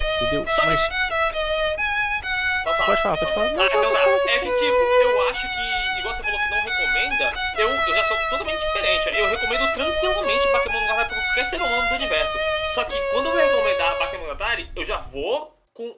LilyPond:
\new Staff \with { instrumentName = "violin" } { \time 4/4 \tempo 4 = 135 dis''4 e''4 fis''8 e''8 dis''4 | gis''4 fis''4 e''4 dis''4 | cis''2 b'2 | fis''2 gis''4 fis''4 |
gis''8 fis''8 e''2 dis''4~ | dis''8 e''8 fis''8 e''8 dis''4 cis''4 | gis''4 fis''4 f''4 dis''4~ | dis''4 cis''2. | }